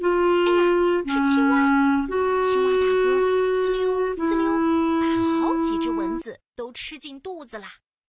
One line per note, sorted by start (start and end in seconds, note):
0.00 1.03 F4
1.04 2.07 C#4
2.08 4.15 F#4
4.16 6.22 E4